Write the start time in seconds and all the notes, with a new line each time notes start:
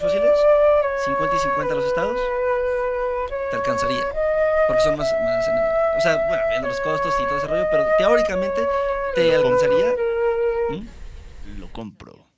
0.00 D5
0.82 C#5
1.62 B4
3.29 C#5
4.12 D#5
4.98 E5
6.62 C#5
7.46 D#5
8.31 C#5
9.13 B4
9.96 A#4